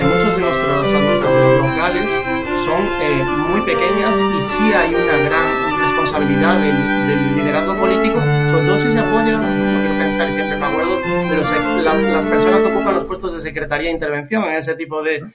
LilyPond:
<<
  \new Staff \with { instrumentName = "violin" } { \time 4/4 \tempo 4 = 147 f''4 e''4 d''4 c''4 | g''2 a''2~ | a''4 ais''2 a''4 | g''4 a''2 g''4~ |
g''2 e''2 | fis''2 a''4 g''4~ | g''2. a''8 g''8 | f''4 g''8 f''8 e''2 | }
  \new Staff \with { instrumentName = "viola" } { \time 4/4 c''2 b'4 g'4 | c''1 | d''2.~ d''8 c''8 | ais'4 e''4 d''4 b'4~ |
b'2. a'4~ | a'2. b'4~ | b'2 c''2 | d''8 c''8 ais'4 a'4. g'8 | }
  \new Staff \with { instrumentName = "clarinet" } { \time 4/4 a'4 g'4. f'8 e'4~ | e'8 f'8 g'8 e'8 f'2~ | f'4 g'2 fis'4 | g'2 fis'4 d'4~ |
d'2. cis'4 | d'1~ | d'2 e'4 f'8 e'8 | d'4 e'8 d'4. cis'4 | }
  \new Staff \with { instrumentName = "double bass" } { \time 4/4 f4 c'4 g4 c4 | c'8 d'8 e'8 c'8 d'8 e'8 f'8 e'8 | d'8 c'8 ais8 a8 g4 d'4 | dis'8 d'8 c'4 d'4 g4~ |
g2. a4 | d2 fis4 g4~ | g2 c'4 f4 | ais8 a8 g4 a2 | }
>>